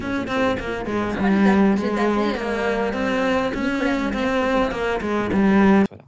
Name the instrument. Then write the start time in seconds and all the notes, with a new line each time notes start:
cello
0.00 C#4
0.27 C4
0.59 A#3
0.85 G#3
1.19 G3
1.77 G#3
2.34 A#3
2.93 C4
3.54 C#4
4.13 C4
4.71 A#3
5.01 G#3
5.32 G3